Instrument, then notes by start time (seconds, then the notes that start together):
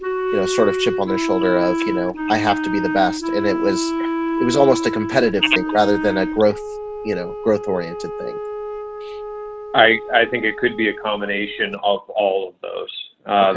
clarinet
0.00 F#4
1.04 E4
2.13 D#4
3.19 E4
5.36 D#4
6.39 G#4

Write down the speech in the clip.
you know sort of chip on their shoulder of you know i have to be the best and it was it was almost a competitive thing rather than a growth you know growth oriented thing i i think it could be a combination of all of those uh, okay.